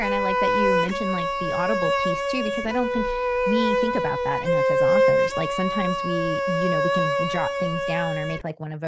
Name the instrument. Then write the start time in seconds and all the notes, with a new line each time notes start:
violin
0.00 B4
0.89 C#5
2.69 B4
4.44 C5
5.30 C#5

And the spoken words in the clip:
And I like that you mentioned like the audible piece too, because I don't think we think about that enough as authors. Like sometimes we, you know, we can jot things down or make like one of